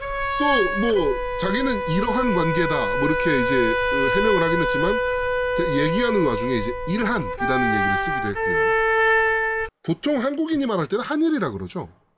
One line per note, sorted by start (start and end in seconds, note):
0.00 0.92 C#5
0.94 7.38 B4
7.38 8.30 G4
8.35 9.69 A4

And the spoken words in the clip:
또 뭐 자기는 이러한 관계다 뭐 이렇게 이제 어, 해명을 하긴 했지만 대- 얘기하는 와중에 이제 일한이라는 얘기를 쓰기도 했고요. 보통 한국인이 말할 때는 한일이라 그러죠.